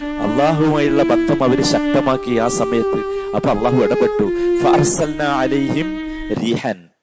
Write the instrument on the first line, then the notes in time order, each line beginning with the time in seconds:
viola
0.00 D4
0.71 E4
1.43 D4
2.10 G4
3.53 G#4
4.24 F4
4.99 D#4